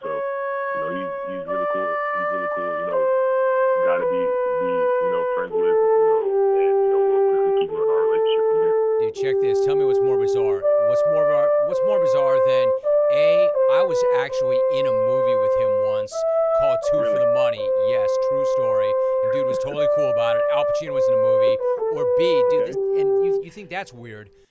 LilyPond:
\new Staff \with { instrumentName = "horn" } { \time 4/4 \tempo 4 = 82 cis''2 d''2 | c''4. b'2 a'8~ | a'8 g'2 a'4.~ | a'8 g'2 d''4. |
c''4. d''4 c''8 b'8 c''8~ | c''2 e''4 d''4 | c''2. d''4~ | d''8 c''4 b'16 a'16 b'4 g'4 | }